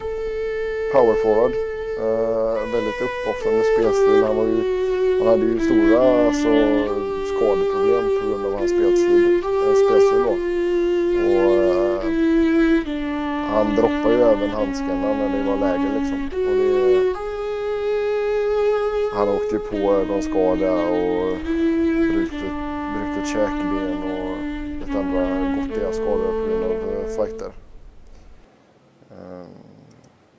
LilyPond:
\new Staff \with { instrumentName = "viola" } { \time 4/4 \tempo 4 = 70 a'2. b'4 | a'8 g'8 fis'4. e'8 d'4 | g'2 f'4 g'4 | f'2 e'4 d'4~ |
d'4 cis'2 fis'4 | gis'2. dis'4~ | dis'4 e'4 d'2~ | d'4 cis'4 a2 | }